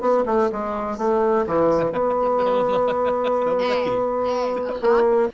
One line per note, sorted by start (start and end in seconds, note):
0.00 0.24 B3
0.26 0.50 A3
0.52 0.97 G#3
0.97 1.45 A3
1.46 1.92 E3
1.92 4.80 B3
4.81 5.29 A#3